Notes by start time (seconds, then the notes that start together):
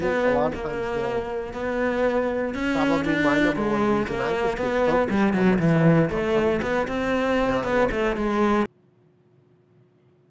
0.00 B3
0.54 A#3
1.53 B3
2.54 C#4
3.04 D4
3.55 G#3
4.07 A#3
4.57 B3
5.10 G3
5.33 F#3
5.58 E3
6.09 A3
6.61 B3
6.87 C4
7.63 B3
7.91 A3
8.16 G#3